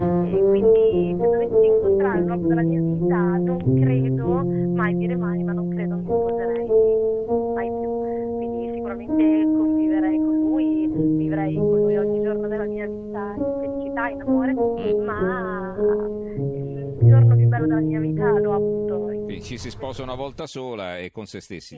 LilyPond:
\new Staff \with { instrumentName = "tuba" } { \time 4/4 \tempo 4 = 99 f8 g8 a8 f8 ais8 a8 g8 f8 | e4 f4 c4 f4~ | f2 ais4 a4 | ais2. dis'4~ |
dis'2 dis4 gis4~ | gis2 cis'4. c'8 | ais8 gis8 fis4 gis4 cis4 | ais,4 dis4 gis2 | }